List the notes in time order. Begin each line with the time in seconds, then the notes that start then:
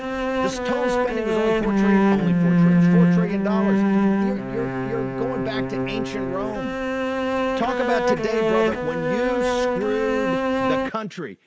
0.00 C4
0.53 B3
1.09 A3
1.64 G3
2.20 F3
3.28 G3
4.36 C3
6.54 C4
7.64 B3
8.17 A3
8.74 B3
9.81 C4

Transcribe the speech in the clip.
This total spending was only 4 trillion, only 4 trillion. It was 4 trillion dollars. You're you're you're going back to ancient Rome. Talk about today, brother, when you screwed the country.